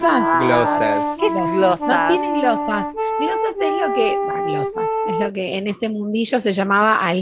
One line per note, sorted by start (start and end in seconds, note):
0.00 0.59 E4
0.60 1.16 D4
1.16 1.75 E4
1.76 2.94 D4
2.94 3.52 A4
3.53 4.71 G4
4.71 5.30 A4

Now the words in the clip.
palabra. Glosas. ¿Qué es Glosas. glosas? No tiene glosas. Glosas es lo que, bah, glosas, es lo que en ese mundillo se llamaba al